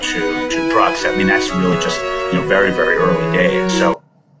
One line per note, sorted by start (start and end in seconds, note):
0.00 0.50 B3
0.00 0.49 D#4
0.00 1.47 B4
0.00 0.49 F#5
0.49 0.98 E4
0.49 0.99 E4
0.49 1.00 G#5
0.99 1.48 D#4
0.99 1.48 F#4
0.99 1.48 F#5
1.47 1.73 C#4
1.47 1.96 G#4
1.47 2.45 C#5
1.47 2.46 E5
1.74 1.98 B3
1.96 2.45 A#3
1.96 2.94 F#4
2.45 2.94 B3
2.45 3.43 B4
2.45 2.97 D#5
2.95 3.43 E3
2.95 3.44 G#4
2.95 3.94 C#5
3.43 3.92 F#3
3.43 3.71 F#4
3.43 3.94 A#4
3.71 3.94 E4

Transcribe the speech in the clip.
to to trucks i mean that's really just you know very very early days. So